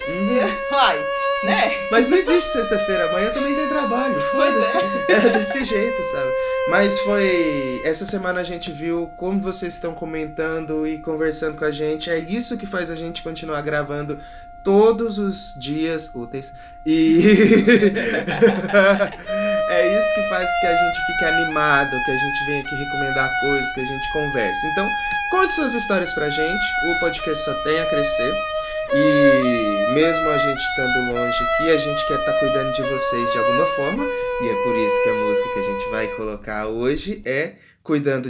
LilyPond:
\new Staff \with { instrumentName = "violin" } { \time 4/4 \tempo 4 = 53 cis''2 dis''4 cis''4~ | cis''4 c''2 f''4~ | f''1~ | f''1~ |
f''4 dis''4 f''8 fis''8 gis''4 | fis''4 gis''2 fis''4 | dis''4. cis''8 dis''8 e''8 fis''8 e''8 | dis''4 cis''4 b'2 | }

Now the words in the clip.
Uhum. E- Uai, né? Mas não existe sexta-feira, amanhã também tem trabalho. Pois Foda-se. É. desse jeito, sabe? Mas foi. Essa semana a gente viu como vocês estão comentando e conversando com a gente. É isso que faz a gente continuar gravando todos os dias úteis. E é isso que faz que a gente fique animado, que a gente venha aqui recomendar coisas, que a gente converse. Então, conte suas histórias pra gente. O podcast só tem a crescer. E mesmo a gente estando longe aqui, a gente quer estar tá cuidando de vocês de alguma forma. E é por isso que a música que a gente vai colocar hoje é Cuidando